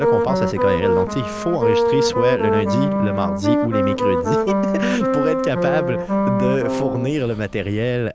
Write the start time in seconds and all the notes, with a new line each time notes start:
0.00 A#3
0.27 F#3
0.55 B3
0.80 A#3
1.05 G#3
1.59 A#3
2.11 B3
2.37 A3
2.64 G3
3.41 D4
3.71 C4
3.97 B3
4.23 A3
4.45 G3
4.98 C4
5.53 F3
6.07 G3
6.58 C3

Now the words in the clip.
là qu'on passe à CKRL. Donc, il faut enregistrer soit le lundi, le mardi ou les mercredis pour être capable de fournir le matériel